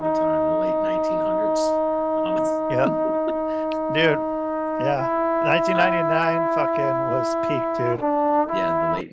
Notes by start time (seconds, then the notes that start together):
0.00 D#4
4.97 E4
7.98 D4
8.47 E4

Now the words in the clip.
the time, the late 1900s. Um, yeah. dude. Yeah. 1999 uh, fucking was peak, dude. Yeah, the late